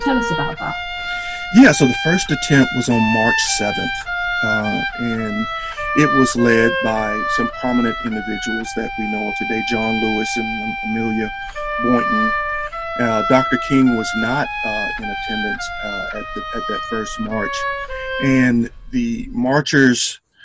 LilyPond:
\new Staff \with { instrumentName = "oboe" } { \time 4/4 \tempo 4 = 104 ais'4 f''2 g''4 | f''4 a''4 g''4 f''4 | g''8 f''8 e''4 d''4 c''4 | d''4 e''4 fis''4 g''4~ |
g''1 | d''2 e''2 | f''4 gis''4 g''4 f''4 | dis''2 cis''4 c''4 | }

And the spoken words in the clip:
tell us about that? Yeah, so the first attempt was on March 7th. Uh, and it was led by some prominent individuals that we know of today, John Lewis and Amelia Boynton, uh, Dr. King was not uh, in attendance uh, at the, at that first march, and the marchers